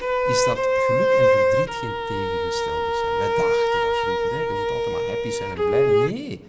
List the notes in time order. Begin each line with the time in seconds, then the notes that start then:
0.00 B4
0.55 C5
1.67 A#4
5.57 G#4